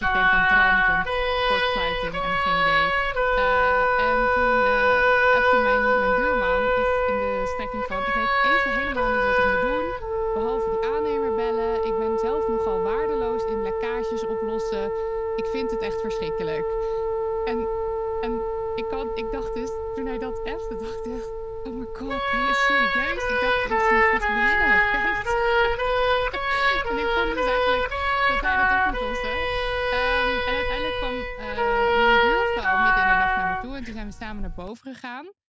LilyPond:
\new Staff \with { instrumentName = "oboe" } { \time 4/4 \tempo 4 = 57 fis'4 b'4 cis''4 b'4~ | b'2.~ b'8 cis''8~ | cis''8 b'4 a'2~ a'8~ | a'1~ |
a'1~ | a'4 cis''4 b'8 a'8 gis'4 | ais'8 b'8 cis''8 ais'8 b'8 cis''8 fis'8 b'8~ | b'2 ais'4 fis'4 | }